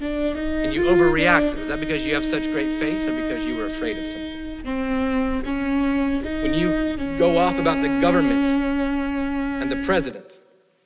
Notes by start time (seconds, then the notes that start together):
0.00 D4
0.35 D#4
0.77 F4
1.16 D4
1.55 D#4
4.64 C4
5.45 C#4
6.24 D#4
6.97 C#4